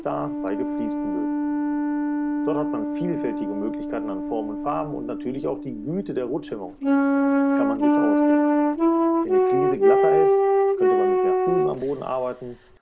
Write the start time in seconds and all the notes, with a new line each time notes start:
0.00 D4
6.78 C#4
7.77 D4
8.75 E4
9.25 F#4
9.77 G4
10.75 F#4